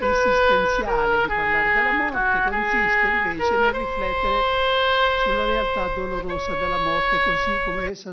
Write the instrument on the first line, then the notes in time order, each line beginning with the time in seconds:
oboe
0.00 B4
0.87 A#4
1.28 G#4
2.13 F#4
2.50 G#4
3.39 A#4
3.73 C5
6.28 C#5